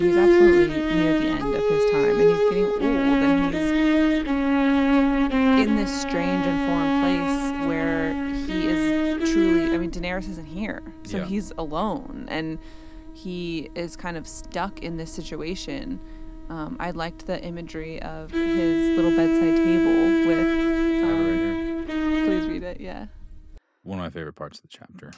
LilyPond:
\new Staff \with { instrumentName = "viola" } { \time 4/4 \tempo 4 = 85 f'4 dis'4 gis'2 | cis'4 dis'4 cis'4. c'8 | cis'1 | dis'4 e'4 dis'2~ |
dis'1~ | dis'1~ | dis'2 e'2~ | e'2. dis'4 | }